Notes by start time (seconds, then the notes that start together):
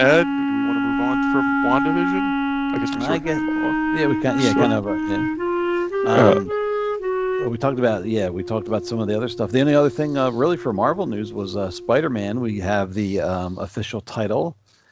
0.00 C#4
3.23 D#4
4.24 C#4
4.83 D#4
5.36 F4
5.89 G4
6.45 G#4
6.99 F#4
7.49 F4